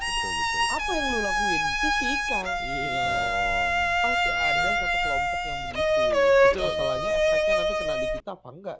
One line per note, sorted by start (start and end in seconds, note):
0.00 0.78 A#5
0.78 2.43 G#5
2.44 5.73 F5
5.75 6.13 D#5
6.13 6.54 C#5
6.58 8.20 D#5